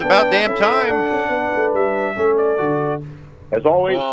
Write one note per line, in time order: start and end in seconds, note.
0.00 0.45 B3
0.00 0.45 D4
0.00 0.45 B4
0.00 0.43 G5
0.44 0.88 C#4
0.44 0.87 E4
0.44 1.28 A4
0.44 0.86 E5
0.86 2.15 D4
0.86 1.10 D4
0.86 1.72 F#5
1.11 1.28 C#4
1.28 1.50 B3
1.28 2.14 B4
1.55 1.73 A3
1.73 2.16 G3
1.73 2.37 E5
2.15 2.59 A3
2.15 2.57 C#4
2.15 3.01 A4
2.37 3.01 D5
2.57 3.02 D3
2.57 3.00 F#4